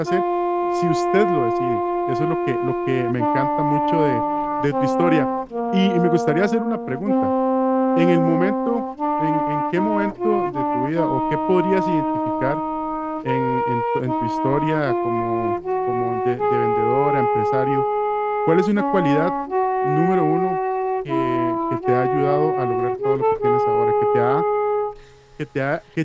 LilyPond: \new Staff \with { instrumentName = "saxophone" } { \time 4/4 \tempo 4 = 77 f'1 | d'2 c'4 ais4~ | ais4 c'2~ c'8 d'8~ | d'8 dis'8 f'8 d'8 dis'2~ |
dis'4 ais'4 dis'4 f'4 | fis'4 gis'2. | cis'4 fis'2 e'4 | fis'4. gis'16 a'16 gis'2 | }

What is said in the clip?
hacer si usted lo decide. Eso es lo que, lo que me encanta mucho de, de tu historia. Y, me gustaría hacer una pregunta. En el momento, en, en, qué momento de tu vida o qué podrías identificar en, en, tu, en tu, historia como, como de, de, empresario? ¿Cuál es una cualidad número uno que, que te ha ayudado a lograr todo lo que tienes ahora? Que te ha que te, que